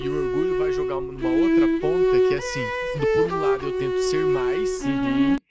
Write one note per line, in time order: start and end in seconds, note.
0.00 1.17 F#4
1.21 1.80 E4
1.80 2.38 F#4
2.38 2.98 B4
2.98 3.28 A4
3.29 3.59 G4
3.60 4.80 F#4
4.80 5.38 C#4